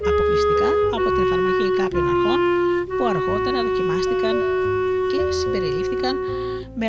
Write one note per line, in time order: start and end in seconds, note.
0.00 0.94 G#4
0.94 1.89 F#4
1.90 2.86 F4
2.87 6.63 F#4